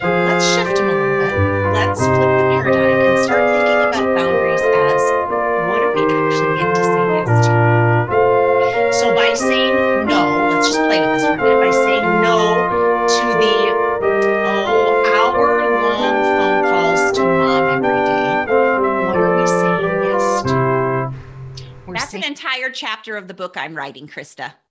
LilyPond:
<<
  \new Staff \with { instrumentName = "trumpet" } { \time 4/4 \tempo 4 = 91 f''4 d''2 c''4 | dis''4 f''4 dis''2 | d''4 c''2 ais'4~ | ais'16 f''2 dis''4 f''8.~ |
f''16 g''4 f''4. dis''8 d''8.~ | d''4~ d''16 dis''4 f''4 d''8.~ | d''16 g''4 f''8. e''8 f''8 g''4 | f''8 e''8 d''2 c''4 | }
  \new Staff \with { instrumentName = "horn" } { \time 4/4 c''2 b'4 g'4 | c''4 d''4 c''2 | ais'2 a'4 f'4~ | f'16 c''4 cis''4 c''4 ais'8.~ |
ais'4~ ais'16 c''4 a'4 ais'8.~ | ais'2~ ais'16 c''4 ais'8.~ | ais'16 g'2.~ g'8. | c''2 b'4 g'4 | }
  \new Staff \with { instrumentName = "trombone" } { \time 4/4 gis'4 g'4. f'8 dis'4 | g'4 gis'4 g'4 f'4~ | f'4 g'4 f'8. dis'16 d'4~ | d'16 f'4 ais'4 g'4 f'8.~ |
f'16 dis'8. d'16 c'4 f'4.~ f'16~ | f'4~ f'16 g'4 f'4.~ f'16~ | f'16 d'4.~ d'16 c'4 d'4 | c'4 a'4 g'8 f'8 e'4 | }
  \new Staff \with { instrumentName = "tuba" } { \time 4/4 f4 g4 g,4 c4 | c'4 b4 c'8 ais8 a4 | ais4 dis4 f4 ais,4~ | ais,16 a4 ais4 c'4 d'8.~ |
d'16 dis'4 a4 f4 ais8.~ | ais16 a4 g4 a4 ais8.~ | ais16 b4.~ b16 c'4 b4 | a8 g8 f4 g4 c4 | }
>>